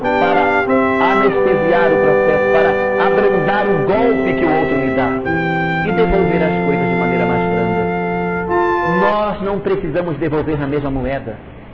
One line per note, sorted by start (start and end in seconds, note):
0.00 0.65 B3
0.00 0.65 D4
0.00 5.86 G4
0.00 0.33 G5
0.33 0.66 F5
0.65 1.30 C4
0.65 1.31 C4
0.65 1.28 E5
1.28 3.92 G3
1.28 3.91 B3
1.28 3.89 D5
3.91 8.46 C4
3.91 5.23 C4
3.91 5.22 E5
5.24 5.88 E3
5.24 5.87 G5
5.86 8.49 F3
5.86 8.80 A4
5.86 8.48 F5
8.46 9.12 F4
8.46 9.12 A5
8.82 9.12 B4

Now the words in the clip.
para anestesiar o processo, para abrandar o golpe que o outro me dá e devolver as coisas de maneira mais branda. Nós não precisamos devolver na mesma moeda.